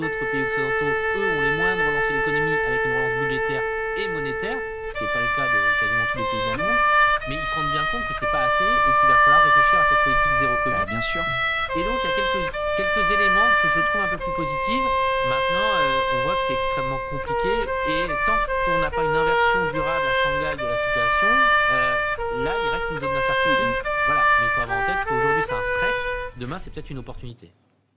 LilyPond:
\new Staff \with { instrumentName = "oboe" } { \time 4/4 \tempo 4 = 73 a'1~ | a'2 d''4. c''8 | d''8. dis''4~ dis''16 d''2~ | d''4~ d''16 e''4 c''4 d''8.~ |
d''4~ d''16 c''2~ c''8.~ | c''4 ais'8 c''8 d''8 c''8 ais'4 | c''4 d''2 ais'4 | c''4 d''4 g'8 a'8 b'4 | }